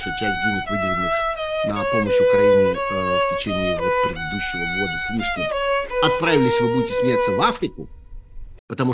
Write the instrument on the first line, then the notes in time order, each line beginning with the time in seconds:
violin
0.00 F#5
0.66 E5
1.35 D#5
1.75 C#5
2.05 B4
2.74 C#5
3.46 D#5
3.78 B4
4.15 F#5
5.19 F5
5.36 D#5
5.51 C#5
5.89 B4
6.21 A#4
6.89 B4